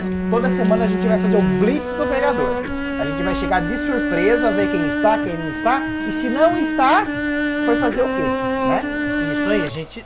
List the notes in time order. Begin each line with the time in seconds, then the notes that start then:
0.00 F#3
1.75 B3
2.65 C#4
3.53 D4
5.27 D#4
7.04 D4
7.94 C4
8.80 D4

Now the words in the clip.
toda semana a gente vai fazer o blitz do vereador. A gente vai chegar de surpresa, ver quem está, quem não está, e se não está, foi fazer o quê, né? Isso aí, a gente.